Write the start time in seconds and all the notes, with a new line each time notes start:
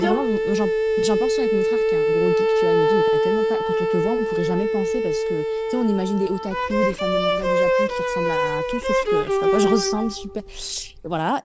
0.00 A4
6.50 B4
6.70 C5
6.98 D5
7.42 C5
7.89 B4
8.82 C5
9.05 G#4
9.26 G4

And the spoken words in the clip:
vraiment, j'en j'en parle souvent avec mon frère qui est un gros geek, tu vois. Il me dit, mais t'as tellement pas... Quand on te voit, on pourrait jamais penser parce que, tu sais, on imagine des otaku, des fans de manga du Japon qui ressemblent à tout sauf ce que, ce à quoi je ressemble, super. Voilà.